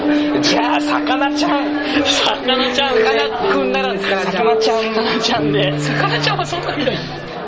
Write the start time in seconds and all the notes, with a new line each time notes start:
0.00 D4
1.95 C#4
2.43 B3
2.90 A3
3.40 G3
4.37 A3
5.35 D3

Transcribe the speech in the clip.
じゃあ魚ちゃん。魚ちゃんね。魚くんならんすか？ら魚ちゃん。魚ちゃんで。魚ちゃんはそんなひどい